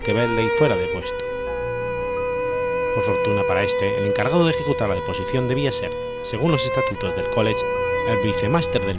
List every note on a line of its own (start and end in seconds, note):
0.01 1.00 A#4
1.01 6.43 B4
6.43 6.93 C5
6.94 8.92 B4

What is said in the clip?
que Bentley fuera depuesto. Por fortuna para este, el encargado de ejecutar la deposición debía ser, según los estatutos del college, el vicemáster del